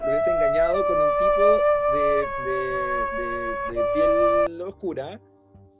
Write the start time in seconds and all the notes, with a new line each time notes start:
0.00 E5
0.73 D5
2.21 C#5
3.75 D5